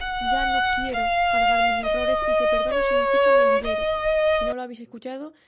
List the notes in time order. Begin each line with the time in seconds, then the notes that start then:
0.00 F#5
0.93 F5
1.83 D#5
2.71 C#5
3.64 D#5